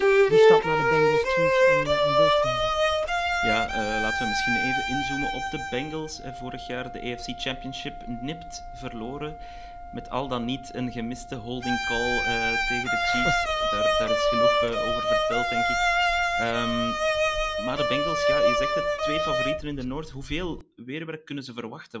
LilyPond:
\new Staff \with { instrumentName = "violin" } { \time 4/4 \tempo 4 = 98 g'8 a'8 ais'4 c''4 d''4 | dis''4 f''4 g''2~ | g''2 f''2~ | f''1~ |
f''2. g''4~ | g''4 f''4 dis''4 d''4 | dis''4 f''2 dis''4~ | dis''4 d''2 dis''4 | }